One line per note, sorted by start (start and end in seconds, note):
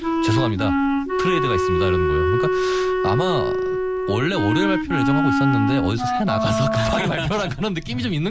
0.00 0.54 E4
0.54 1.06 C#4
1.06 4.30 F#4
4.30 4.85 D#4
4.86 5.94 C#4
5.95 6.22 B3
6.24 7.05 A3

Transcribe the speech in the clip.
죄송합니다. 트레이드가 있습니다. 이러는 거예요. 그러니까 아마 원래 월요일 발표를 예정하고 있었는데 어디서 새 나가서 급하게 발표를 한 그런 느낌이 좀 있는